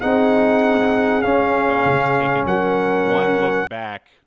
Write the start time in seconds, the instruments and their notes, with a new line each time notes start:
0.00 tuba C4, trombone D#4, horn G#4, trumpet F#5
1.21 trombone C#4, tuba C#4, trumpet F5
1.84 tuba C#3
2.45 tuba F#3, horn A#4, trumpet F#5